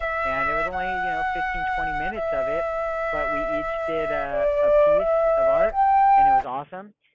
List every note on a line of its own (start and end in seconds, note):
0.00 0.70 E5
0.71 2.14 F#5
2.14 4.28 E5
4.31 4.98 D5
4.98 5.70 E5
5.71 6.43 G5